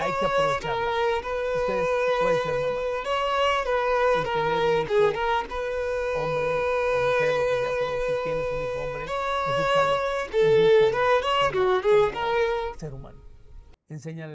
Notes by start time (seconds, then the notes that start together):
0.00 C#5
0.61 A#4
1.22 B4
3.04 C#5
3.65 B4
4.24 A#4
4.88 G#4
5.14 A#4
5.49 B4
9.07 C#5
10.32 A4
10.92 B4
11.22 C#5
11.53 F#4
11.82 G#4
12.13 A#4